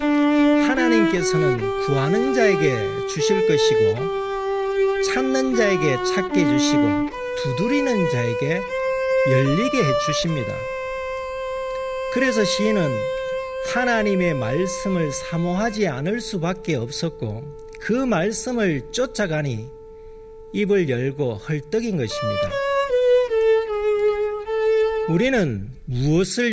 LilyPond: \new Staff \with { instrumentName = "violin" } { \time 4/4 \tempo 4 = 76 d'4 e'8 fis'8 g'2 | a'4 g'2 fis'4 | d'4 b'2 c''4 | d''4 c''2.~ |
c''1 | a'1~ | a'1 | d''8 cis''8 b'8 a'8 gis'4 a'4 | }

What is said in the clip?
하나님께서는 구하는 자에게 주실 것이고 찾는 자에게 찾게 해주시고 두드리는 자에게 열리게 해주십니다. 그래서 시인은 하나님의 말씀을 사모하지 않을 수밖에 없었고 그 말씀을 쫓아가니 입을 열고 헐떡인 것입니다. 우리는 무엇을